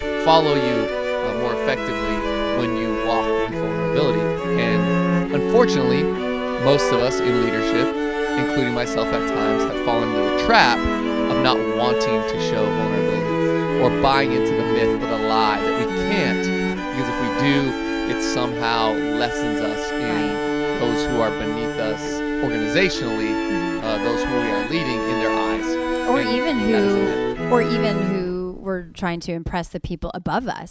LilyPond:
<<
  \new Staff \with { instrumentName = "violin" } { \time 4/4 \tempo 4 = 68 d''2 e''8 d''8 cis''4 | b'4 cis''4 a'4 d''4 | e''4 fis''4 e''4 d''4 | e''8 d''8 cis''4 b'2 |
a'4 e''4 fis''4 g''4~ | g''4 fis''2.~ | fis''4. g''8 a''4 gis''4 | a''4 fis''2 e''4 | }
  \new Staff \with { instrumentName = "violin" } { \time 4/4 a'4 b'2~ b'8 a'8 | gis'2 fis'4. b'8 | a'2~ a'8 g'8 fis'4 | e'4. a'4. gis'4 |
e'4 a'2 b'4 | a'1~ | a'2. b'4 | cis''4 b'4. a'8 gis'4 | }
  \new Staff \with { instrumentName = "viola" } { \time 4/4 fis'2 e'2~ | e'4 cis'2 b8 g'8 | fis'8 e'8 d'4 cis'4 d'4 | b4 a4 b4 e'8 d'8 |
cis'2. d'4 | e'4 d'2.~ | d'2 e'4 d'4 | e'2 dis'4 b4 | }
  \new Staff \with { instrumentName = "cello" } { \time 4/4 d'8 cis'8 b8 a8 gis4 a4 | e4 f4 fis4 b4 | cis'4 d'4 a4 b4 | gis4 a4 e2 |
a,4 a4 fis4 b4 | cis'4 d'2 d4~ | d4 d'4 cis'4 b4 | a4 b4 b,4 e4 | }
>>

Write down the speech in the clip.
follow you uh, more effectively when you walk with vulnerability. And unfortunately, most of us in leadership, including myself at times, have fallen into the trap of not wanting to show vulnerability or buying into the myth or the lie that we can't because if we do, it somehow lessens us in Right. those who are beneath us organizationally, uh, those who we are leading in their eyes. or And even that is a who myth. Or even who we're trying to impress the people above us.